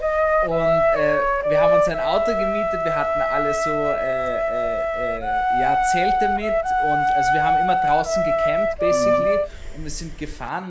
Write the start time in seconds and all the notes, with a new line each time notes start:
0.00 D#5
0.50 E5
0.94 C#5
1.42 D5
1.92 E5
5.20 F#5
6.40 E5
6.62 F#5
8.04 E5
8.78 D5